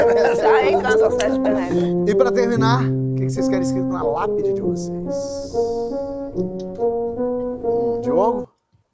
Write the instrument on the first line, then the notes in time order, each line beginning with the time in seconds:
tuba
0.00 A#3
0.42 A3
0.61 G3
0.87 A3
1.08 B3
1.24 C4
1.69 F3
2.10 G3
2.55 C3
3.36 C4
4.01 A#3
4.20 G#3
4.40 G3
4.63 F3
5.05 C#4
5.53 A#3
5.90 C#4
6.36 F#3
6.78 A#3
7.16 B3
7.63 A#3
8.03 B3